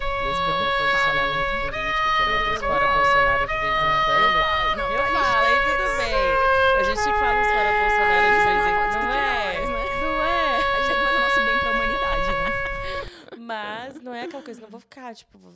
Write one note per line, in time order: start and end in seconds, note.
0.00 1.72 C#5
1.72 2.59 D#5
2.61 3.47 C#5
3.47 4.76 D#5
4.76 6.07 C#5
6.11 6.95 C5
6.95 9.54 G#4
9.54 13.02 C#5